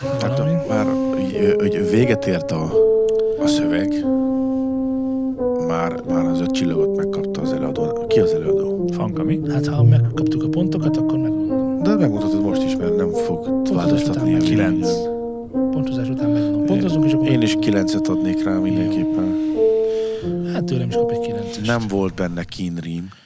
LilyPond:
\new Staff \with { instrumentName = "tuba" } { \time 4/4 \tempo 4 = 89 cis'4 c'4 gis4 cis'4 | a4 d'4 c'2 | b4 c'4 g4 c'8 ais8 | a8 g8 f8 dis8 d8 ais,8 dis4 |
dis'4 c'8 d'8 dis'8 c'8 gis8 ais8 | c'8 d'8 dis'4 ais4 c'4 | d'4 dis'2.~ | dis'4 a4 f4 ais4 | }